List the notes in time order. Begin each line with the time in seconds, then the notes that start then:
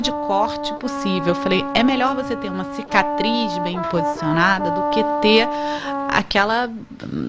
0.00 D4
0.81 C#4
2.89 D4
3.75 E4
3.95 D4
4.16 E4
4.57 D4
5.82 C#4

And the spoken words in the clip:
de corte possível. Eu falei, é melhor você ter uma cicatriz bem posicionada do que ter aquela